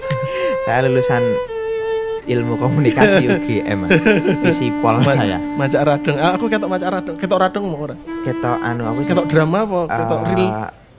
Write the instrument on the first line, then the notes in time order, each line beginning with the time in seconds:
violin
0.00 C5
0.74 B4
1.47 A4
2.24 D4
8.05 E4
8.79 D4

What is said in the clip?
Saya lulusan ilmu komunikasi UGM. Visipol saya. Macak radeng. Ah, aku ketok macak radeng. Ketok radeng mau ora? Ketok anu aku. Ketok drama apa? Ketok eh, real?